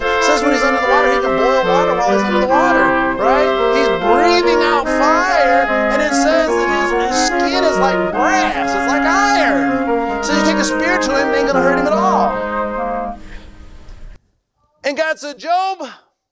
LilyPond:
<<
  \new Staff \with { instrumentName = "flute" } { \time 4/4 \tempo 4 = 146 f''2. e''4 | d''2 c''4.~ c''16 e''16~ | e''4.~ e''16 f''4 cis''4 dis''16~ | dis''8. f''4 dis''4 f''8 dis''8 gis''16~ |
gis''8. fis''4 f''8 dis''4. fis''16~ | fis''8. f''2.~ f''16~ | f''4 dis''8 cis''8 c''4 ais'4 | gis'4 ais'4 c''2 | }
  \new Staff \with { instrumentName = "oboe" } { \time 4/4 c''4 d''2 c''4~ | c''4 b'4 g'4.~ g'16 c''16~ | c''2~ c''8. ais'4 gis'16~ | gis'2.~ gis'8. cis''16~ |
cis''4~ cis''16 gis'4 ais'4. c''16~ | c''8. gis'2.~ gis'16 | ais'2~ ais'8 gis'8 g'4 | f'4 dis'2. | }
  \new Staff \with { instrumentName = "clarinet" } { \time 4/4 a'2 g'2 | a'4 g'8 f'8 e'4.~ e'16 g'16~ | g'4.~ g'16 f'2 dis'16~ | dis'8. cis'4 gis4 cis'8 dis'8 f'16~ |
f'4~ f'16 dis'8 f'8 fis'4 f'8 dis'16~ | dis'8. cis'2.~ cis'16~ | cis'4 dis'2~ dis'8 cis'8 | c'4 ais4 gis4 ais4 | }
  \new Staff \with { instrumentName = "bassoon" } { \time 4/4 f'8 e'8 d'8 c'8 b4 c'4 | f4 g4 c4.~ c16 c'16~ | c'8. ais4 a4 ais4 c'16~ | c'8. cis'4 c'4 cis'8 c'8 ais16~ |
ais16 gis8 ais8 c'8 cis'4 fis4 gis16~ | gis8. cis2~ cis16 cis'8 c'8 | ais8 gis8 g4 gis4 dis4 | f4 g4 gis2 | }
>>